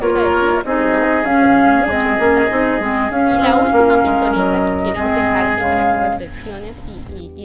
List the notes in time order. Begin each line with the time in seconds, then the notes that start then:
0.00 A#3 F4 A#4 C#5
0.64 C4 D#4 G#4 D#5
1.24 C#4 F5
1.86 G#3 C4 D#5
2.18 A#3 C#4
2.49 C4 D#4
2.79 G#3 C4
3.10 C#4 F5
3.39 C4
3.72 A#3 A#4
4.05 G#3
4.34 F#3 D#5
4.94 G#3 C4 G#4
5.57 C#3 G#3 F5